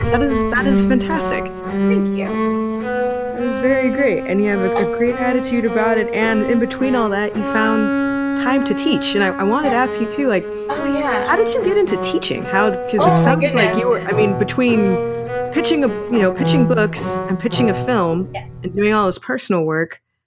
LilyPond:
\new Staff \with { instrumentName = "double bass" } { \time 4/4 \tempo 4 = 106 ais8 a8 g4 fis4 g4 | a4 b4 c'2 | ais4 c'4 ais4 c'4 | gis4 cis'2.~ |
cis'4 gis2 cis'8 b8 | ais8 gis8 fis4 b4 e4 | fis4 b,4 ais4 b8 ais8 | gis8 fis8 e4 fis4 b,4 | }